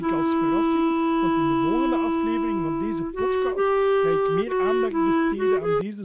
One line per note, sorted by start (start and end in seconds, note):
0.00 3.13 E4
3.13 3.55 F#4
3.55 4.44 G4
4.46 4.90 F#4
4.90 5.34 E4
5.36 5.58 F#4
5.60 5.81 G#4